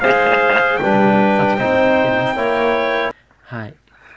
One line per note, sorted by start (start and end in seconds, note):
0.00 0.79 G#3
0.00 0.80 G#4
0.00 0.79 C5
0.00 0.76 F5
0.76 1.58 G3
0.76 1.59 D4
0.76 1.56 B4
0.76 3.10 G5
1.56 2.36 C4
1.56 2.35 D#4
1.56 2.34 C5
2.35 3.11 A#3
2.35 3.11 E4
2.35 3.11 C#5